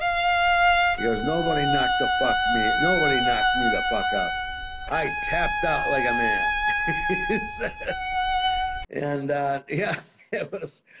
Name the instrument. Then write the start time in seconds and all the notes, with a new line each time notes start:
violin
0.00 F5
0.97 F#5
4.91 G#5
7.87 F#5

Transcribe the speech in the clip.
He goes, nobody knocked the fuck me. Nobody knocked me the fuck out. I tapped out like a man. And uh, yeah, it was.